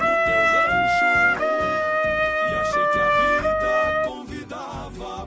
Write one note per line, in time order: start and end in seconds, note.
0.00 0.67 E5
0.67 1.35 F5
1.38 2.72 D#5
2.72 3.40 D5
3.42 4.09 D#5